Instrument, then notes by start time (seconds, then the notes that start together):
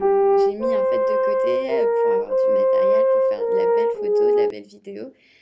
horn
0.00 G4
0.59 C5
1.68 A#4
2.28 C5
3.38 A#4
3.95 G#4